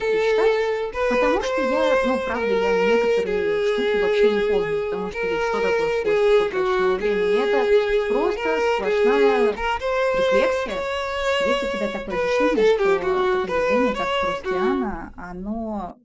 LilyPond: \new Staff \with { instrumentName = "violin" } { \time 4/4 \tempo 4 = 129 a'2 b'4 c''4~ | c''4 ais'2 gis'4~ | gis'2. ais'4~ | ais'4 gis'4 fis'4 gis'4~ |
gis'2 ais'4 gis'4~ | gis'8 ais'8 c''2 cis''4~ | cis''2 b'4 a'8 g'8 | fis'4 b'4 cis''4 fis'4 | }